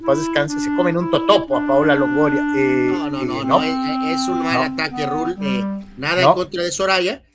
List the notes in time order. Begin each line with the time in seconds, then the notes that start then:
0.00 E4
0.45 D4
0.97 E4
1.47 D4
3.39 C4
4.87 B3
5.33 G3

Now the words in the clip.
paz descanse, se come en un totopo a Paola Longoria. no, no, no, no, es, un mal ataque, Rule. nada en contra de Soraya